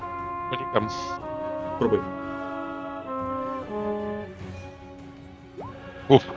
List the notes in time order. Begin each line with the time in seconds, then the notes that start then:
0.00 F4
1.20 D#4
1.83 C#4
3.04 C4
3.66 G#3